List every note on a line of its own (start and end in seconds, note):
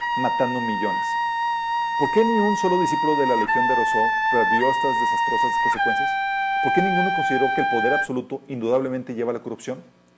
0.00 3.46 A#5
3.47 4.59 A5
4.59 5.75 A#5
5.76 8.07 G5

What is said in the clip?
matando millones. ¿Por qué ni un solo discípulo de la Legión de Rousseau previó estas desastrosas consecuencias? ¿Por qué ninguno consideró que el poder absoluto indudablemente lleva a la corrupción?